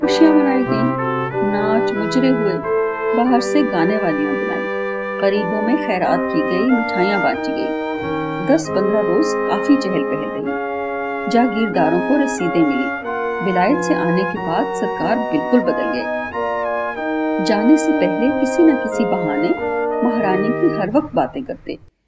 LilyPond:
<<
  \new Staff \with { instrumentName = "trumpet" } { \time 4/4 \tempo 4 = 92 g'4. a'8 b'2 | c''4 d''2.~ | d''4~ d''16 dis''4 f''4 g''8.~ | g''4~ g''16 dis''2~ dis''8. |
f''2 gis''4 f''4 | fis''4 gis''4 ais''2 | gis''4 ais''8 gis''8 g''2~ | g''4 f''4. dis''4. | }
  \new Staff \with { instrumentName = "horn" } { \time 4/4 d'4 e'8 fis'8 g'4 gis'4 | a'4 b'2.~ | b'4~ b'16 g'4 ais'4.~ ais'16~ | ais'4~ ais'16 gis'2~ gis'8.~ |
gis'1 | ais'4 b'4 ais'4 dis''4~ | dis''4 d''4 ais'2 | c''2 ais'2 | }
  \new Staff \with { instrumentName = "trombone" } { \time 4/4 b4 c'4 d'4 e'4~ | e'4 g'2.~ | g'16 d'4 c'4 d'4 dis'8.~ | dis'16 cis'4 c'2~ c'8. |
cis'2 dis'4 cis'4 | f'2 fis'2 | f'8 dis'8 f'4 dis'2~ | dis'2 d'4 g'4 | }
  \new Staff \with { instrumentName = "tuba" } { \time 4/4 g4 c4 g4 e4 | a4 g2.~ | g4~ g16 c'4 ais4 dis'8.~ | dis'16 dis4 gis2~ gis8. |
cis'2 c'4 cis'4 | ais4 f4 fis4 b4~ | b4 ais4 dis'4. d'8 | c'8 ais8 gis4 ais4 dis4 | }
>>